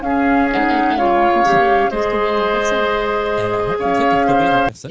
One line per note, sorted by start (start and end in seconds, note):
0.00 0.94 C#4
0.00 0.50 C#4
0.00 0.98 G#4
0.00 0.48 F5
0.51 0.97 D#4
0.51 0.97 F#5
0.95 1.89 C#3
0.95 1.44 F4
0.95 1.90 C#5
0.95 1.90 F5
1.44 1.91 G4
1.90 3.78 G#3
1.90 4.69 G#4
1.90 3.78 C5
1.90 3.78 D#5
3.78 4.69 C#4
3.78 4.26 C#5
3.78 4.69 F5
4.26 4.69 C5